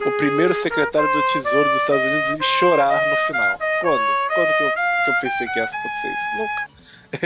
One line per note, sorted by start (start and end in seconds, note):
0.00 0.69 G#4
0.70 0.94 A#4
0.97 1.44 C5
1.44 1.90 D5
1.90 2.38 D#5
2.40 2.87 C5
2.89 3.32 D#5
3.32 3.56 F5
3.60 3.84 D#5
3.84 4.29 C#5
4.29 4.76 D#5
4.76 5.23 F5
5.24 5.46 G5
5.46 5.70 F#5
5.72 6.66 G#5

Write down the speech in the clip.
o primeiro secretário do Tesouro dos Estados Unidos e chorar no final? Quando? Quando que eu, que eu pensei que ia acontecer isso? Nunca.